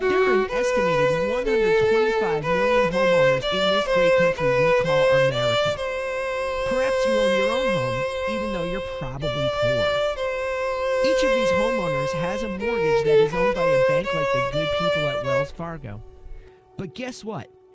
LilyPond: \new Staff \with { instrumentName = "violin" } { \time 4/4 \tempo 4 = 124 fis'4 b'2 a'4~ | a'4 b'4 c''4 d''4 | c''4 b'4 c''4 d''4 | c''1~ |
c''2. d''4~ | d''4 c''2.~ | c''2 ais'4 a'8 b'8 | c''4 cis''4 d''4. cis''8 | }